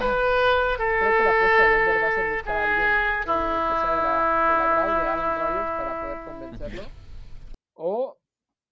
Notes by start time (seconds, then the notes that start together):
0.00 B4
0.78 A4
2.45 G#4
3.26 E4